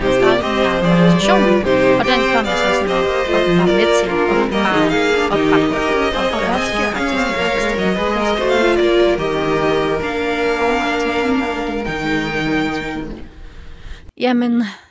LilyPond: <<
  \new Staff \with { instrumentName = "violin" } { \time 4/4 \tempo 4 = 147 c''8 d''8 dis''4 d''2 | c''4 g''4 f''4 dis''4~ | dis''4 d''4 ais'4 dis''4 | f''4 dis''2. |
gis''4 f''2 dis''4~ | dis''8. f''8. d''4 dis''4.~ | dis''8 f''2.~ f''8~ | f''4 g''2. | }
  \new Staff \with { instrumentName = "violin" } { \time 4/4 g'4 c''2 b'4 | g'4 c''4 d''4 c''4~ | c''4 ais'4 f'4 ais'8 gis'16 g'16 | gis'4 g'4 ais'4 c''8 cis''8 |
dis''4 cis''2~ cis''8 b'8 | ais'8 c''4 ais'2~ ais'8~ | ais'1~ | ais'1 | }
  \new Staff \with { instrumentName = "viola" } { \time 4/4 dis'8 f'8 g'4 gis'4 g'8 f'8 | dis'4 g'4 gis'8 g'4. | f'2 d'8 c'8 ais8 dis'8~ | dis'8 d'8 dis'4 g'4 gis'4~ |
gis'2 ais'4. gis'8~ | gis'8 fis'8 f'4. g'4.~ | g'8 d'2.~ d'8~ | d'4 dis'2. | }
  \new Staff \with { instrumentName = "cello" } { \time 4/4 c4 c'4 f4 g4 | c4 c'4 b4 c'8 ais8 | a8 f8 ais4. gis8 g8 dis8 | ais4 dis4 dis'8 cis'8 c'8 ais8 |
c'8 gis8 cis'8 c'8 ais8 gis8 fis8 gis8~ | gis8 a4 ais4 dis4.~ | dis8 ais2.~ ais8~ | ais4 dis2. | }
>>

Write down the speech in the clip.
havde startet den her organisation, og den kom jeg så sådan og, og var med til at bare opretholde og, og gøre hvad sker praktiske hverdagsting. Dit, hvad sker der med dit øh, forhold til klimaet i den her periode, da du er i Tyrkiet? Jamen,